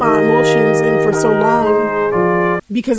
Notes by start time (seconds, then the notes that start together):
0.00 D#3 A#3 G4 D#5
1.11 D#4 A#4
1.60 G#3 G#4 C5
2.11 F3 F4 D5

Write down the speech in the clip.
my emotions in for so long because